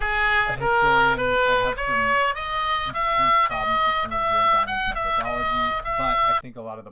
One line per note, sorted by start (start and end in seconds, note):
0.00 0.57 G#4
0.60 1.17 A#4
1.17 1.75 B4
1.76 2.35 C#5
2.35 2.93 D#5
2.93 3.49 E5
3.49 4.08 D#5
4.10 4.66 E5
4.66 4.94 F#5
4.94 5.23 E5
5.24 5.82 D#5
5.84 6.41 E5